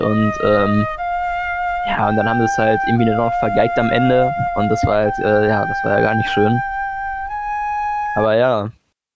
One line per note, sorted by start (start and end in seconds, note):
0.00 0.97 D#5
0.97 1.97 F5
2.00 2.97 G5
2.97 4.97 F5
5.03 7.27 G5
7.27 8.25 G#5